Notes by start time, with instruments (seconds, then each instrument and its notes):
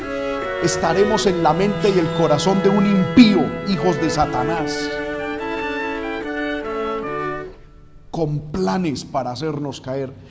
0.00 cello C#4 G#4, horn C#5, oboe E5
0.41 cello A#3 F#4
0.85 cello B3, horn B4, oboe D#5
1.24 cello E3 G#4, oboe E5
3.73 cello A3 A4, horn C#5
3.95 cello B3, horn B4
4.16 cello C#4 E4, horn A4
4.38 cello A3
4.54 cello D4, oboe F#5
5.18 oboe G5
5.38 cello C#4 E4, oboe A5
5.60 cello D4
5.80 cello E4
6.02 oboe G5
6.22 cello D4, oboe F#5
6.61 cello A3 C#4, oboe E5
7.02 cello D3 F#4, oboe D5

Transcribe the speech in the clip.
estaremos en la mente y el corazón de un impío, hijos de Satanás? con planes para hacernos caer.